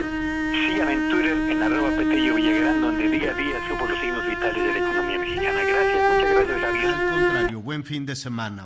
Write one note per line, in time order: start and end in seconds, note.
0.00 3.21 D#4
3.23 5.37 F4
5.37 6.44 G4
6.45 7.49 F4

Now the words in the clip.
Síganme en Twitter en arroba Petello Villagrán, donde día a día subo los signos vitales de la economía mexicana. Gracias, muchas gracias, Javier. Al contrario, buen fin de semana.